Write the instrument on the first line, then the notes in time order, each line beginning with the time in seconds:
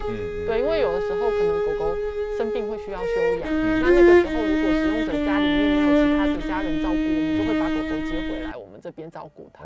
viola
0.00 G#4
2.97 A#4
3.44 D#4
3.85 F4
4.25 D#4
5.10 D4
6.38 D#4